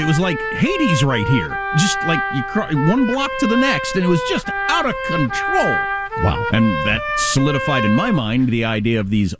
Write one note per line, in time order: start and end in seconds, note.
0.00 0.20 G4
0.20 0.62 A4
0.64 1.06 C5
1.09 1.49 A#4
1.49 2.74 G4
2.74 2.95 A4
2.96 3.17 B4
3.17 4.00 C5
4.00 4.42 B4
4.44 4.86 G4
4.88 5.28 C5
5.28 6.10 G4
6.10 6.31 A4
6.33 6.52 A#4
6.52 6.94 C5
6.95 7.37 D5
7.37 8.21 C5